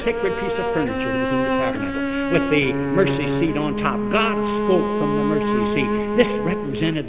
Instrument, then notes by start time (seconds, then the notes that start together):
cello
0.00 A#3
0.87 C4
1.75 C#4
2.62 C#3
3.47 G#3